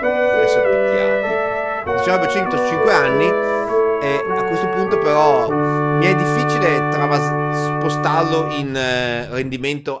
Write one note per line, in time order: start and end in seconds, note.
0.00 0.31 B3
0.00 1.22 B4
0.00 1.82 D5
0.00 0.64 F#5
0.34 0.64 A3
0.64 1.24 G3
0.64 1.85 E5
1.22 1.85 A3
1.22 1.83 A4
1.85 2.45 A#3
1.85 3.02 F#4
1.85 2.45 C#5
1.85 2.45 F#5
2.45 2.75 B3
2.45 3.65 B4
2.45 3.66 D5
2.76 3.06 A3
3.02 3.67 G#3
3.02 4.23 E4
3.65 4.25 A3
3.65 8.65 A4
3.65 5.49 C#5
4.25 4.86 F#3
4.25 4.86 F#4
4.86 5.46 A3
4.86 5.17 G4
5.17 5.47 E4
5.46 8.64 D3
5.46 8.67 F#4
5.46 8.67 D5